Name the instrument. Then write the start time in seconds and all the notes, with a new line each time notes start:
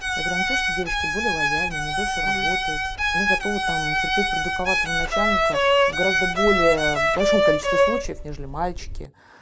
violin
0.00 F#5
0.86 G#5
1.70 F#5
2.98 G#5
3.40 F#5
4.65 G#5
4.85 F#5
5.11 E5
5.53 C#5
5.92 F#5
6.36 E5
6.77 F#5
6.95 E5
7.19 D5
7.63 C#5